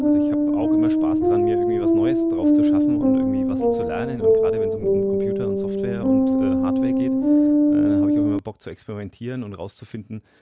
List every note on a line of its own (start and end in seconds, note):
0.00 0.60 D4
0.61 1.21 D#4
1.21 1.81 F4
1.81 2.39 E4
2.39 2.99 D4
3.01 3.59 C4
3.59 4.19 A#3
4.20 4.80 A3
4.82 6.02 G3
6.02 7.21 C4
7.21 8.39 D4